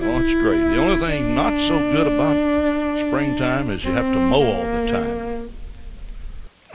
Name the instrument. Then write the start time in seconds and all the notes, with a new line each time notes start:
viola
0.00 E4
1.06 D4
3.83 C4
4.38 A#3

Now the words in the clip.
Oh, it's great. The only thing not so good about Springtime is you have to mow all the time.